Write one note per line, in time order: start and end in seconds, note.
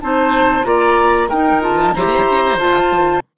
0.00 0.65 C4
0.00 0.63 D#4
0.00 0.66 C5
0.00 0.64 A5
0.63 1.29 A#3
0.63 1.27 F4
0.63 1.28 D5
0.63 1.29 A#5
1.28 1.95 D#4
1.28 1.60 D#4
1.28 1.93 A#4
1.28 1.61 G5
1.60 1.93 F4
1.60 1.94 A5
1.94 2.58 E4
1.94 2.58 G4
1.94 3.20 C5
1.94 2.58 A#5
2.58 3.20 F4
2.58 3.20 A5